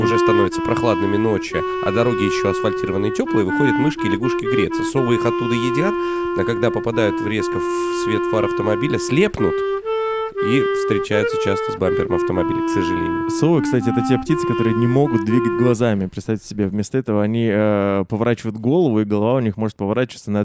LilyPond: \new Staff \with { instrumentName = "clarinet" } { \time 4/4 \tempo 4 = 122 f'4 e'2 fis'4~ | fis'2~ fis'8 e'8 d'4 | e'8 f'8 g'8 e'8 f'2~ | f'2 e'4 f'4~ |
f'2. g'4 | a'4 g'4. a'16 ais'16 a'4 | g'8 f'8 e'2~ e'8 d'8 | c'4 f'4. e'8 f'4 | }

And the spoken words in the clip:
уже становятся прохладными ночи, а дороги еще асфальтированные теплые, выходят мышки и лягушки греться. Совы их оттуда едят, а когда попадают в резко в свет фар автомобиля, слепнут и встречаются часто с бампером автомобиля, к сожалению. Совы, кстати, это те птицы, которые не могут двигать глазами. Представьте себе, вместо этого они э, поворачивают голову, и голова у них может поворачиваться на